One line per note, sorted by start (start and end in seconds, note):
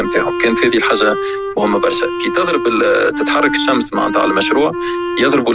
0.01 0.78 F4
0.78 1.56 G4
1.59 3.09 F4
3.09 3.87 D4
3.91 4.69 D#4
4.69 5.45 F4